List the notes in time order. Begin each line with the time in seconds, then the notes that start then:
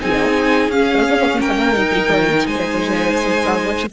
0.00 C4 D#4 G#4 G#5
0.68 C#4 F5
1.40 A#3 A#4 G5
1.73 D#4
2.09 D#3
2.46 G#3 C5 G#5